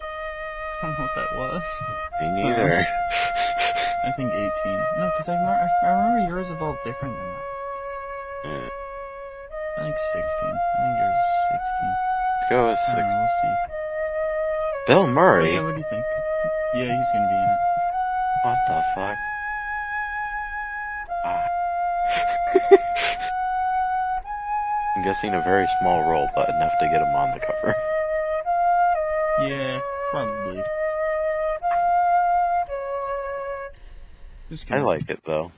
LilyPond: \new Staff \with { instrumentName = "flute" } { \time 4/4 \tempo 4 = 57 dis''2 f''2 | dis''4 f''4 cis''2~ | cis''4 dis''4 f''4 fis''4 | f''4 dis''4 cis''4 dis''4 |
f''4 fis''4 gis''2 | f''2 fis''4 gis''4 | fis''4 f''4 dis''4 f''8 dis''8 | cis''4 dis''4 f''4 cis''4 | }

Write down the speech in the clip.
I don't know what that was. Me neither. I think 18. No, because I remember, I remember yours evolved different than mine. Eh, I think 16. I think yours is 16. Go with I don't six. know, we'll see. Bill But Murray? yeah, what do you think? Yeah, he's gonna be in it. What the fuck? Ah. I'm guessing a very small role, but enough to get him on the cover. Yeah, probably. Just I like it though.